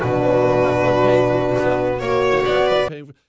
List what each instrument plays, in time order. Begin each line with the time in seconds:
0.00 double bass B2, horn D4, viola F#4, violin B4
1.58 double bass B3
1.98 double bass A#3, horn F#4, violin C#5, viola C#5
2.45 double bass B3, violin D5
2.66 viola B4